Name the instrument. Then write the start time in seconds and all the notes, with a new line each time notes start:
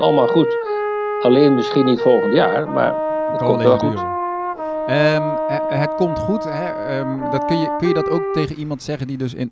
trombone
0.00 A#4
0.65 G#4
1.96 A#4
2.66 D#4
3.95 F4
4.57 D#4
7.18 D4
7.83 G4